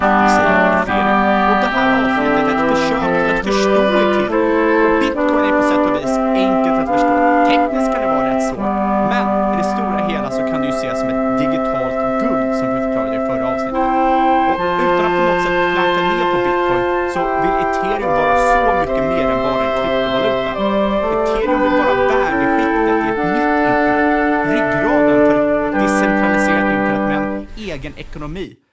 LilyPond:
<<
  \new Staff \with { instrumentName = "flute" } { \time 4/4 \tempo 4 = 70 g'4 d''4 e''2 | d''4 c''4 d''4 e''4 | f''4 e''4 d''2 | e''1 |
g''4 a''2. | g''4 f''4 e''2 | d''4 g''2 fis''4~ | fis''8 e''8 d''4 b'2 | }
  \new Staff \with { instrumentName = "oboe" } { \time 4/4 d'4 g'2~ g'8 a'8 | b'4 a'4 g'2~ | g'1~ | g'1 |
c''1~ | c''4 d''4 c''2~ | c''4 b'4 a'2~ | a'2 g'2 | }
  \new Staff \with { instrumentName = "clarinet" } { \time 4/4 b8 a8 b4 c'2 | g'8 f'8 e'4 d'4 c'4 | d'4 c'4 b2 | c'1 |
e'4 f'2. | g'1~ | g'4 d'8 g'8 e'4 d'4~ | d'1 | }
  \new Staff \with { instrumentName = "bassoon" } { \time 4/4 g8 fis8 g4 c8 d8 e8 f8 | g4 a4 b4 c'4 | b4 c'4 g2 | c'1~ |
c'4 f2 f'4 | e'4 b4 c'4 c4 | g8 a8 b4 cis'8 a8 d'4~ | d'4 d4 g2 | }
>>